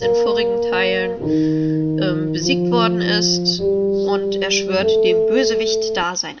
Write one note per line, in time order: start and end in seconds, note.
0.01 1.21 A#3
1.21 2.40 D#3
2.40 3.58 F3
3.58 4.78 G3
4.80 6.00 A3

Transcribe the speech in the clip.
in vorigen Teilen ähm, besiegt worden ist, und er schwört dem Bösewicht-Dasein